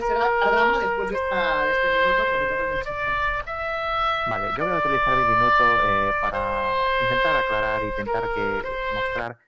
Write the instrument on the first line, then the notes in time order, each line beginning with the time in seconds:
oboe
0.00 A#4
1.13 C5
2.84 D5
3.46 E5
4.59 D5
6.33 C5
8.06 A#4
8.63 C5